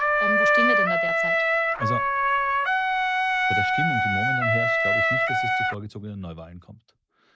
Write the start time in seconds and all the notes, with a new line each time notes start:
0.00 D5
0.86 E5
1.79 C#5
2.65 F#5
4.41 E5
5.27 F#5